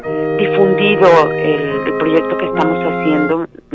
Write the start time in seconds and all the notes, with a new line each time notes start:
0.00 D#3 A#3 G4 D#5
1.66 G#3 C4 G#4
2.51 F3 F5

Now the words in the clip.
difundido el, el, proyecto que estamos haciendo.